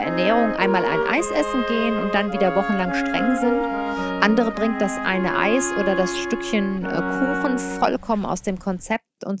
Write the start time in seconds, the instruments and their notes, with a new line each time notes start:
0.00 bassoon C4, clarinet D#4, oboe G#4, flute D#5
0.57 bassoon A#3, clarinet F4, oboe A#4, flute C#5
0.87 clarinet G4
1.15 bassoon G#3, clarinet G#4, oboe C5, flute D#5
2.27 bassoon C#3, oboe C#5, flute F5
2.84 clarinet C#4, bassoon C#4, oboe G#4
3.13 bassoon C4
3.40 bassoon A#3, oboe A#4
3.70 bassoon G#3
3.95 bassoon F#3, flute D#5
4.52 bassoon G#3, clarinet C4, oboe G#4
5.10 bassoon C#3, clarinet F4, flute C#5
6.78 bassoon F#3, clarinet C#4, oboe F#4, flute A#4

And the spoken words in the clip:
Ernährung einmal ein Eis essen gehen und dann wieder wochenlang streng sind. Andere bringt das eine Eis oder das Stückchen äh, Kuchen vollkommen aus dem Konzept und